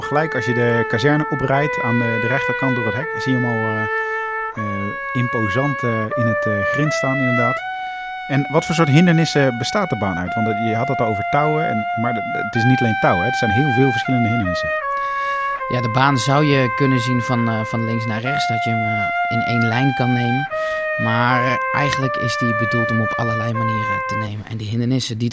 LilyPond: \new Staff \with { instrumentName = "trumpet" } { \time 4/4 \tempo 4 = 79 a'2 b'2 | a'2 cis''2 | d''4 e''4 fis''2~ | fis''4. f''2~ f''8~ |
f''8 g''2 f''8 dis''8 cis''8~ | cis''8 c''2.~ c''8 | f''2 g''4 dis''4 | c''4 d''2 c''4 | }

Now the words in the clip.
gelijk als je de kazerne oprijdt aan de, de rechterkant door het hek. Zie je hem al uh, uh, imposant in het grind staan, inderdaad. En wat voor soort hindernissen bestaat de baan uit? Want je had het al over touwen, en, maar het is niet alleen touwen. Het zijn heel veel verschillende hindernissen. Ja, de baan zou je kunnen zien van, uh, van links naar rechts, dat je hem uh, in één lijn kan nemen. Maar eigenlijk is die bedoeld om op allerlei manieren te nemen. En die hindernissen die